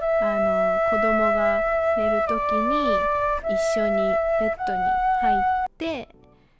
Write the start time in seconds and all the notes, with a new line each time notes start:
0.00 E5
2.26 D5
3.42 E5
4.57 F#5